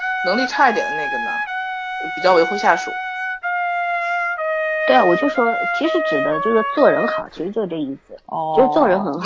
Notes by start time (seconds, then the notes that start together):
0.00 F#5
0.50 G#5
1.46 F#5
3.42 F5
4.37 D#5
5.34 F5
5.83 D#5
6.31 C#5
6.77 D#5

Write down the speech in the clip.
能力差一点的那个呢，比较维护下属。对啊，我就说，其实指的这个做人好，其实就这意思，哦，就是做人很好。